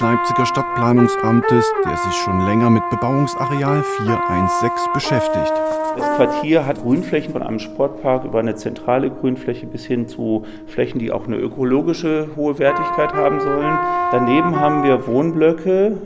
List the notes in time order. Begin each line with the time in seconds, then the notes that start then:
0.00 F4
0.97 G4
1.42 A4
1.75 G4
1.86 F4
3.65 G4
4.07 F4
5.05 D#4
6.00 D4
6.45 D#4
12.66 F4
13.13 G4
13.60 F4
14.53 F#4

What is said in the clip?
Leipziger Stadtplanungsamtes, der sich schon länger mit Bebauungsareal 416 beschäftigt. Das Quartier hat Grünflächen von einem Sportpark über eine zentrale Grünfläche bis hin zu Flächen, die auch eine ökologische hohe Wertigkeit haben sollen. Daneben haben wir Wohnblöcke,